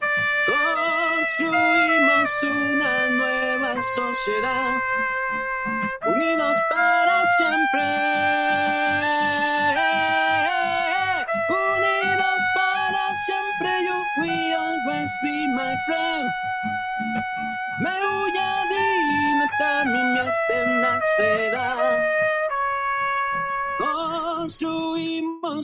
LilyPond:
\new Staff \with { instrumentName = "trumpet" } { \time 4/4 \tempo 4 = 80 d''4 e''4 f''8 e''8 d''4~ | d''4 c''2. | e''4 f''4 g''2 | a''4 g''4 fis''4 e''4 |
fis''4 gis''2 fis''4~ | fis''1 | gis''4 a''4 gis''8 fis''8 e''4 | dis''8 e''16 fis''16 dis''4 cis''2 | }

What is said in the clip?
Construimos una nueva sociedad, unidos para siempre. Unidos para siempre, you will always be my friend. Me huya dinata mi miastena seda. Construimos